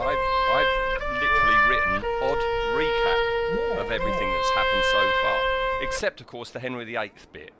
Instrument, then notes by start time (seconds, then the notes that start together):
oboe
0.00 C5
0.99 D5
2.02 A#4
3.98 C5